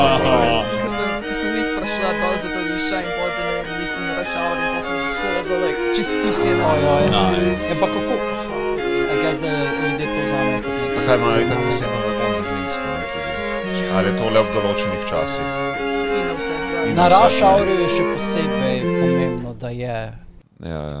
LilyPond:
<<
  \new Staff \with { instrumentName = "violin" } { \time 4/4 \tempo 4 = 99 dis''4. f''8 fis''4 gis''4 | fis''4 f''4 fis''4 gis''4 | f''4 fis''4. f''8 dis''4~ | dis''2~ dis''8 f''4 g''8~ |
g''8 gis''4 f''2 dis''8~ | dis''8 f''2 dis''4.~ | dis''4 f''2 fis''4 | f''8 dis''8 cis''4 dis''4 c''4 | }
  \new Staff \with { instrumentName = "violin" } { \time 4/4 ais'4 c''8 d''8 dis''2~ | dis''4 d''4 dis''2 | cis''8 b'8 ais'4 gis'4 ais'4~ | ais'8 c''4. ais'8 gis'4 ais'8~ |
ais'8 c''4 gis'4. ais'8 c''8~ | c''8 cis''2. c''8~ | c''4 cis''4 gis'4 ais'4 | c''4 ais'2 a'4 | }
  \new Staff \with { instrumentName = "viola" } { \time 4/4 g'4 gis'4 ais'4 b'4 | ais'2. gis'4~ | gis'4 fis'8 f'8 dis'8 f'8 fis'4 | f'8 dis'4 gis'8 fis'8 f'8 dis'8 cis'8~ |
cis'8 dis'4 cis'8 dis'8 f'8 fis'8 gis'8~ | gis'4. ais'2 gis'8~ | gis'2 cis'2 | c'4 f'4 ais4 f'4 | }
  \new Staff \with { instrumentName = "cello" } { \time 4/4 dis'4 gis4 dis'4 gis4 | dis'4 ais4 dis'8 cis'8 c'4 | cis'8 d'8 dis'8 ais8 c'8 cis'4 fis8~ | fis8 gis2 cis'8 c'8 ais8~ |
ais8 gis4 cis'4 cis4 gis8~ | gis8 cis'8 c'8 ais8 gis8 fis4 gis8~ | gis4 cis4 cis'8 c'8 ais4 | a4 ais8 gis8 g4 f4 | }
>>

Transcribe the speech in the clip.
Oh, Ker sem, ker sem jih prišla dol za letališča in pol bil, ne vem, jih un rush hour in pol sem tako bila like, čistisnjena. Ojoj. Naj. Ja, pa kako? Ja, okay. I guess, da ljudje to vzamejo kot nekaj. Pa kaj imajo itak normalnega. poseben vagon za ženske, ne tudi? Ja, Ali je to le ob določenih časih? ni na vseh vlakih. Ni Na ne. hourju je še posebej pomembno, da je, Ja, ja.